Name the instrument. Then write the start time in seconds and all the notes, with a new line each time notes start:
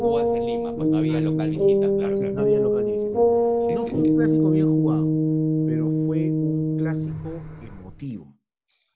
tuba
0.00 A#3
0.77 D#3
1.58 G3
2.35 G#3
3.14 A#3
3.94 D#3